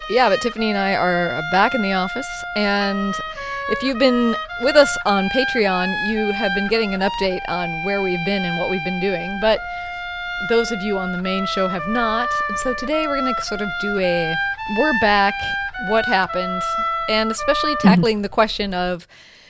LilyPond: \new Staff \with { instrumentName = "oboe" } { \time 4/4 \tempo 4 = 107 dis''4 f''2.~ | f''4 dis''4 cis''4 dis''4 | f''4 g''4 gis''4 g''4 | f''8 ais''8 g''2.~ |
g''4 f''2. | e''4 d''2 e''4 | f''4 g''4 a''4 g''4 | fis''4 e''2 d''4 | }